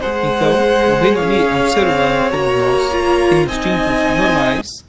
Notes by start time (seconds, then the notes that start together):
0.00 G#3 G#4 C5 F#5
1.14 C#5 F5
1.20 C#4
1.75 C4
2.31 A#3 F#4 A#5
2.91 F4
3.45 C4 D#4 D#5 G#5